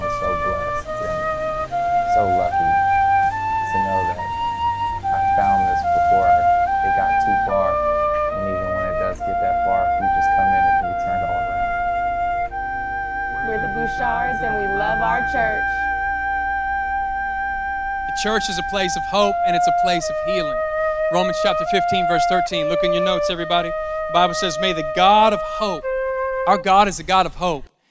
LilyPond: \new Staff \with { instrumentName = "flute" } { \time 4/4 \tempo 4 = 72 d''4 dis''4 f''4 g''4 | a''4 ais''4 g''4 f''4 | g''4 d''4 dis''4 f''4 | g''4 f''2 g''4~ |
g''1~ | g''2. f''4 | dis''2 f''4 d''4 | dis''2. c''4 | }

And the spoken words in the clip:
and so blessed and so lucky to know that I found this before it got too far. And even when it does get that far, if you just come in, it can be turned all around. We're the Bouchards and we love our church. The church is a place of hope and it's a place of healing. Romans chapter 15, verse 13. Look in your notes, everybody. The Bible says, May the God of hope, our God is a God of hope,